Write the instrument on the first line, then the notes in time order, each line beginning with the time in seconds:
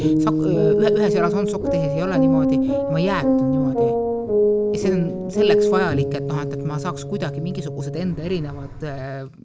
tuba
0.00 D#3
0.53 G#3
1.63 C#4
2.13 C4
2.68 C#4
3.22 C4
3.74 A#3
4.27 G#3
4.81 F#3
5.34 G#3
5.90 C#3